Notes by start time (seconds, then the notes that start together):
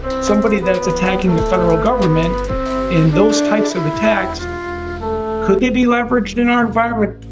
0.02 C4
0.61 B3
1.26 A3
1.87 B3
2.47 C4
3.10 D4
3.74 E4
4.38 F4
5.00 A3